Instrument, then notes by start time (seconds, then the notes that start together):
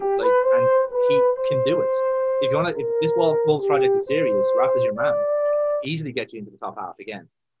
horn
0.00 G4
0.21 B4
0.43 C5
0.91 B4
1.36 C5
2.73 A#4
3.59 G4
4.07 C5
4.95 D5